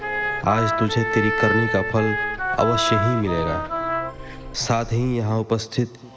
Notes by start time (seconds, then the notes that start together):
0.00 G#4
0.44 E4
0.88 A4
1.95 G#4
2.38 F#4
2.57 E4
3.25 D#4
3.68 E4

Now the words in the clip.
आज तुझे तेरी करनी का फल अवश्य ही मिलेगा। साथ ही यहाँ उपस्थित